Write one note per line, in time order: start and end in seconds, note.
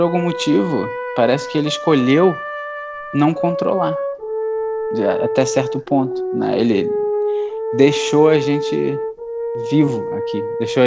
0.01 1.64 B4
1.64 3.31 D5
3.33 4.16 C#5
4.19 5.85 A4
5.86 6.66 F#4
6.66 7.48 G#4
7.48 9.15 A4
9.17 10.83 A#4